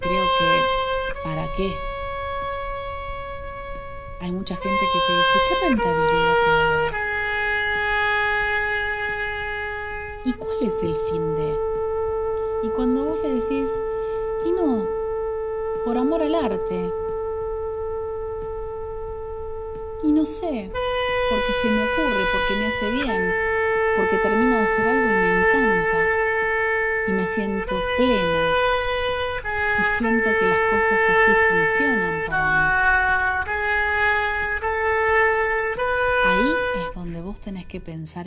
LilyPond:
\new Staff \with { instrumentName = "oboe" } { \time 4/4 \tempo 4 = 52 c''4 cis''2. | c''4 ais'4 gis'2~ | gis'4 a'2.~ | a'1~ |
a'2 b'2 | a'1 | b'4. gis'8 a'2 | fis'4 gis'4 a'4 b'4 | }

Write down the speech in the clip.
creo que ¿para qué? Hay mucha gente que te dice, ¿qué rentabilidad te va a dar? ¿Y cuál es el fin de? Y cuando vos le decís, y no, por amor al arte. Y no sé, porque se me ocurre, porque me hace bien, porque termino de hacer algo y me encanta. Y me siento plena. Y siento que las cosas así funcionan para mí. Ahí es donde vos tenés que pensar